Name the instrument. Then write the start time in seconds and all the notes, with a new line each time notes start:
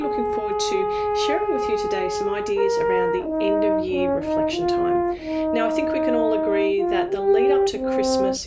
horn
0.00 G#4
2.56 A#4
3.23 D#4
3.90 C#4
4.19 D#4
4.52 F4
5.17 D#4
6.76 F4
7.08 G4
7.73 C4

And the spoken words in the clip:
looking forward to sharing with you today some ideas around the end of year reflection time. Now, I think we can all agree that the lead up to Christmas